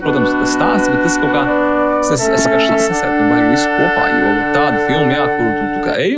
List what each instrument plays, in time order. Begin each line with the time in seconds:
0.00 bassoon B2, clarinet D4, oboe F#4, flute B4
1.45 bassoon B3, flute D5
2.17 bassoon A3, clarinet C#4, oboe A4, flute E5
2.88 bassoon D4, clarinet D4, flute F#5
4.36 bassoon D3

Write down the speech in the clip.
protams, tas stāsts, bet tas kaut kā Es, es, es vienkārši sasēdu to baigi visu kopā, jo tādu filmu, jā, kuru tu, tu ej,